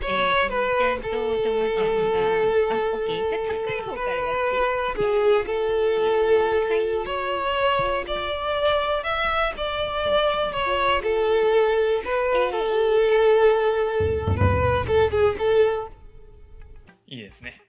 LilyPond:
\new Staff \with { instrumentName = "violin" } { \time 4/4 \tempo 4 = 121 cis''4 b'4 a'2~ | a'1 | b'2 gis'4 a'4~ | a'2~ a'16 cis''4.~ cis''16~ |
cis''16 d''2 e''4 d''8.~ | d''4~ d''16 cis''4 a'4.~ a'16~ | a'16 b'4 a'2~ a'8.~ | a'4 b'4 a'8 gis'8 a'4 | }